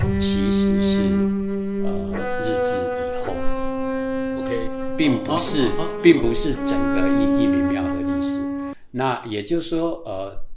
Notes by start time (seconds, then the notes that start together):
0.00 G3
2.17 B3
3.27 C4
5.47 G#3
6.56 C#4